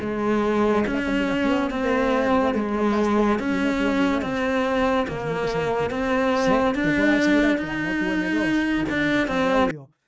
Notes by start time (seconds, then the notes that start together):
0.00 G#3
0.86 C#4
1.70 C4
2.54 G#3
3.39 C#4
4.21 C4
5.07 A#3
5.90 C4
6.74 D4
7.57 D#4
8.89 D4
9.27 C4